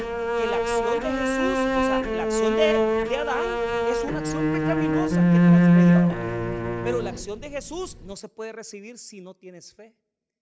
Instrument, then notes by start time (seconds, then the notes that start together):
cello
0.00 A#3
1.02 C4
2.04 A3
3.06 A#3
4.10 D#3
5.10 F3
6.09 A#2